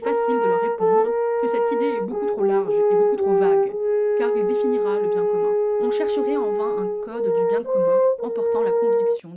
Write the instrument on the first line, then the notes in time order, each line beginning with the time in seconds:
horn
0.02 A#4
0.79 A4
1.05 A#4
2.11 G#4
2.38 G4
2.64 G#4
3.16 G4
3.68 G#4
7.11 A#4
7.65 C5
8.18 A#4